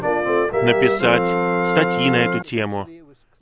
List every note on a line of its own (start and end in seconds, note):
0.00 0.26 A#3
0.00 0.23 D4
0.00 0.50 F4
0.00 0.50 D5
0.23 0.51 A3
0.23 0.47 C4
0.50 0.99 G3
0.50 0.99 A#3
0.50 0.98 G4
0.50 0.99 E5
0.98 2.42 F3
0.98 2.42 C4
0.98 2.42 A4
0.98 2.42 F5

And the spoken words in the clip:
написать статьи на эту тему».